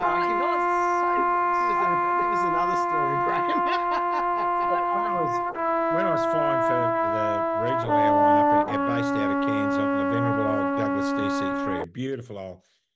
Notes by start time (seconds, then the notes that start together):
0.01 F4
5.54 E4
7.87 D4
8.68 C#4